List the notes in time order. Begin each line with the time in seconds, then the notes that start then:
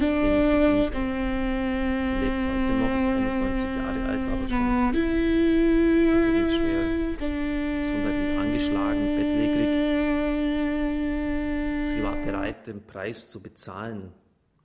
0.00 D4
0.93 C4
4.49 B3
4.93 E4
7.20 D4